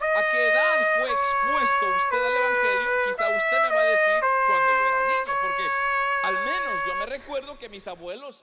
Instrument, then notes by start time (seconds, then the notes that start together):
trumpet
0.00 D#5
1.07 C#5
2.11 B4
3.17 E5
3.69 D#5
4.21 C5
5.26 C#5